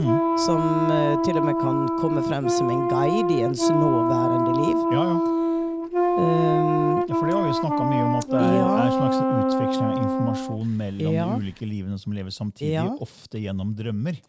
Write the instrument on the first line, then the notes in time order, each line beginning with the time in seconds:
saxophone
0.00 E4
2.37 F4
3.53 E4
5.88 F4
7.05 E4
7.65 D4
8.25 C4